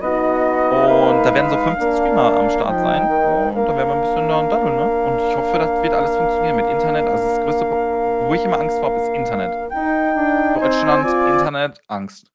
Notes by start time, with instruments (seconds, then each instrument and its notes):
0.00 bassoon B3, horn D#4, flute F#4 D#5
0.86 bassoon A#3, flute B4 F5
1.31 bassoon G#3
1.74 bassoon A#3, horn D4, flute A#4
2.65 bassoon F3, horn D#4, flute G5
3.07 bassoon D#3
3.51 bassoon A#3, horn D4, flute F5
9.69 bassoon D#4, horn D#4, flute G5
10.15 bassoon D4
10.56 bassoon C4, flute C5 G#5
11.03 horn F4, flute D5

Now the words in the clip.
Und da werden so 15 Streamer am Start sein. Und da werden wir ein bisschen dann daddeln, ne? Und ich hoffe, das wird alles funktionieren mit Internet. Also das größte, Pro- wo ich immer Angst vor habe, ist Internet. Deutschland, Internet, Angst.